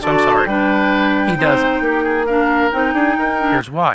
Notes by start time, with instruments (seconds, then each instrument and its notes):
0.00 bassoon D3, clarinet F#4, oboe D5, flute A5
0.36 oboe C5
0.45 bassoon G3, clarinet D4, oboe B4, flute G5
1.34 bassoon C4, clarinet D#4, oboe C5
1.80 bassoon A#3, oboe G4
2.03 oboe G#4
2.25 clarinet D4, oboe A#4, flute F5
2.71 bassoon C4, clarinet D#4, flute G5
2.93 bassoon D4, oboe G#4
3.17 bassoon D#4, oboe A#4
3.38 clarinet D4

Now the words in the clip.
so I'm sorry. He doesn't. Here's why.